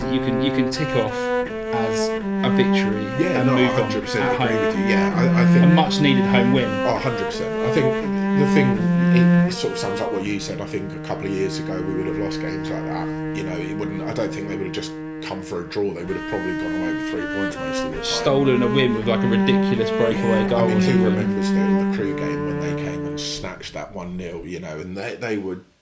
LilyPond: \new Staff \with { instrumentName = "cello" } { \time 4/4 \tempo 4 = 82 c4 c'8 b8 a4 g4 | c'4. b8 a8 g8 f4 | g4 c'8 ais8 a4 g4 | f4 ais4 dis2~ |
dis1~ | dis2 dis'4. d'8 | c'8 ais8 gis4 g4 a8 g8 | fis4 g4 d2 | }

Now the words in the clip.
that you can you can tick off as a victory. yeah. and no, move hundred percent agree home. with you. Yeah, I, I think A much needed home win. Oh, 100%. I think the thing, it, it sort of sums up what you said. I think a couple of years ago we would have lost games like that. You know, it wouldn't, I don't think they would have just come for a draw. They would have probably gone away with three points most of the time. stolen a win with like a ridiculous breakaway goal. I mean, who remembers the, the Crewe game when they came and snatched that 1 0, you know, and they, they were